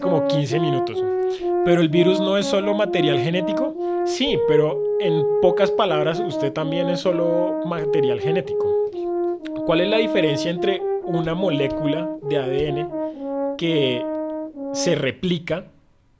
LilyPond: \new Staff \with { instrumentName = "horn" } { \time 4/4 \tempo 4 = 128 cis'4 f'4 fis'4 f'4 | dis'4 cis'8 dis'8 f'4 dis'4 | f'4 ais'4 gis'2~ | gis'8 fis'8 f'8 dis'8 cis'4 dis'4~ |
dis'8 gis'4 g'8 gis'4 f'4 | dis'2~ dis'8 f'8 g'8 f'8 | dis'2 gis'8 fis'8 f'8 dis'8 | cis'4 dis'2 cis'4 | }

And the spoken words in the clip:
como 15 minutos. Pero el virus no es solo material genético. Sí, pero en pocas palabras, usted también es solo material genético. ¿Cuál es la diferencia entre una molécula de ADN que se replica